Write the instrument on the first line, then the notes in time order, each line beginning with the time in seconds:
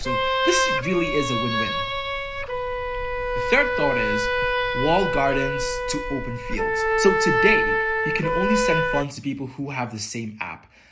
oboe
0.04 C5
0.81 C#5
2.47 B4
6.57 A4
8.22 B4